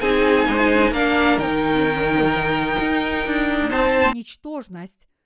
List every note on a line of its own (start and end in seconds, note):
0.00 0.46 C4
0.00 0.94 D#4
0.00 0.48 G#4
0.00 0.92 G#5
0.48 0.91 G#3
0.48 0.91 C5
0.91 1.37 A#3
0.91 1.40 D4
0.91 3.68 A#4
0.91 1.39 F5
1.37 2.76 D#3
1.37 4.13 D#4
1.37 3.69 G5
2.79 3.25 D#4
3.25 3.72 D4
3.69 4.13 C4
3.69 4.13 C5
3.69 4.13 A5